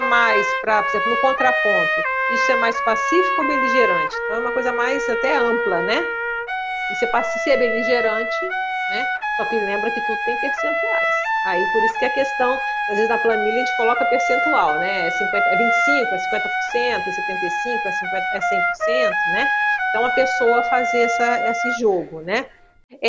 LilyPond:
\new Staff \with { instrumentName = "trumpet" } { \time 4/4 \tempo 4 = 88 c''4 cis''4 dis''4 c''4 | cis''4 c''4 ais'2~ | ais'4. fis''4 e''4.~ | e''8 fis''4 gis''2 e''8~ |
e''8 a''4 gis''2 fis''8~ | fis''8 f''4 fis''4 f''4 fis''8~ | fis''8 gis''2 fis''8 f''8 dis''8 | gis''4 fis''4 f''2 | }